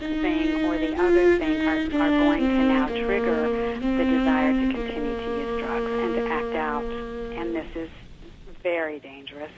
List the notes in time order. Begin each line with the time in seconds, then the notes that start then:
0.00 D#4
0.96 F4
1.40 D#4
1.92 D4
2.38 C4
2.88 A#3
3.81 C4
4.75 A#3